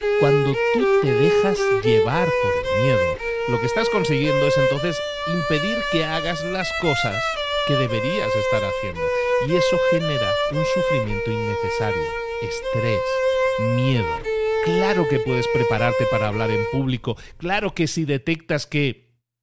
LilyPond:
\new Staff \with { instrumentName = "violin" } { \time 4/4 \tempo 4 = 114 gis'4 ais'8 g'8 gis'4 g'8 a'8 | b'4 c''4 ais'2 | c''4 d''2.~ | d''8 e''8 f''8 e''8 d''4 c''4~ |
c''4 b'4 c''4 d''4 | c''4 ais'2. | c''2~ c''8 ais'8 a'4~ | a'4 ais'4 c''4 ais'4 | }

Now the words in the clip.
Cuando tú te dejas llevar por el miedo, lo que estás consiguiendo es entonces impedir que hagas las cosas que deberías estar haciendo. Y eso genera un sufrimiento innecesario, estrés, miedo. Claro que puedes prepararte para hablar en público. Claro que si detectas que